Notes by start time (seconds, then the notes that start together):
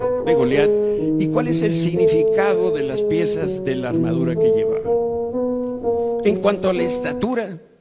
0.00 B3
0.25 A#3
0.50 G#3
0.98 D#3
1.45 E3
1.95 A3
2.90 G#3
3.40 F#3
3.89 E3
4.35 A3
4.85 A#3
5.32 B3
5.83 A#3
6.27 F#3
6.75 B3